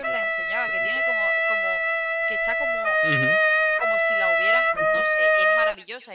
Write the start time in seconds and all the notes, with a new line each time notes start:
0.03 E5
2.84 D#5
3.80 E5
4.76 D#5